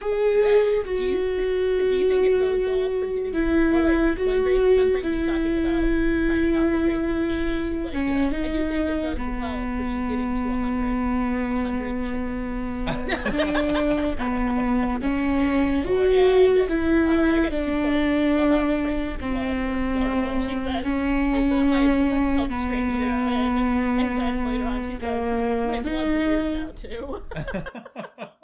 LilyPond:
\new Staff \with { instrumentName = "viola" } { \time 4/4 \tempo 4 = 72 gis'4 fis'2. | e'4 fis'4 e'2~ | e'4. cis'8 dis'4 b4~ | b1 |
d'4 b4 cis'4 fis'4 | e'4 d'2 c'4~ | c'4 cis'2 b4~ | b2 ais4 dis'4 | }